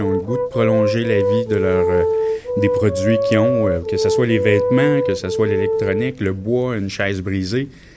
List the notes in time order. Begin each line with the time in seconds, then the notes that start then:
0.00 A4
0.27 B4
0.51 C5
1.01 B4
1.46 A4
2.44 B4
2.86 C#5
3.82 A4
4.26 B4
5.21 A4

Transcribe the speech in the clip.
ont le goût de prolonger la vie de leur, euh, des produits qu'ils ont, euh, que ce soit les vêtements, que ce soit l'électronique, le bois, une chaise brisée.